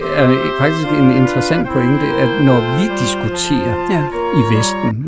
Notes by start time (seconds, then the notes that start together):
0.00 C4 G4 C5 E5
0.82 D4 F4 F5
1.23 B4
1.63 C4 E4 C5 G5
2.08 A#3
2.44 A3 F4
2.88 G3
3.28 F3 A5
4.10 A#3 C#5 A#5
4.52 G3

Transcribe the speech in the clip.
er faktisk en interessant pointe, at når vi diskuterer ja. i Vesten,